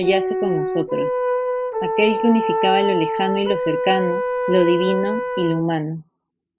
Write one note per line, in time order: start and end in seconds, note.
0.01 0.87 F#4
0.87 1.72 B4
1.72 3.45 A4
3.45 5.63 B4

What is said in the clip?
yace con nosotros, aquel que unificaba lo lejano y lo cercano, lo divino y lo humano.